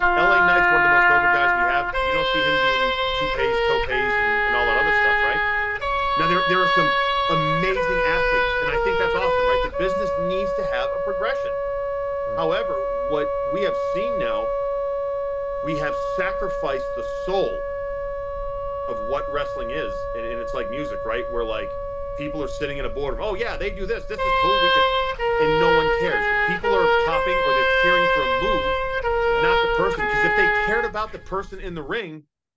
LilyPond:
\new Staff \with { instrumentName = "oboe" } { \time 4/4 \tempo 4 = 62 f'2 c''4. ais'8 | gis'2 cis''2 | b'4 ais'8 b'8 cis''2~ | cis''1~ |
cis''1~ | cis''1~ | cis''4 c''4 ais'4 gis'8 ais'8 | c''2 ais'4 gis'4 | }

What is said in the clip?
LA Knight's one of the most over guys we have. You don't see him doing toupees, topes, and, and all that other stuff, right? Now, there, there are some amazing athletes, and I think that's awesome, right? The business needs to have a progression. Sure. However, what we have seen now we have sacrificed the soul of what wrestling is and, and, it's like music right We're like people are sitting in a board of oh yeah they do this this is cool we could and no one cares people are popping or they're cheering for a move not the person because if they cared about the person in the ring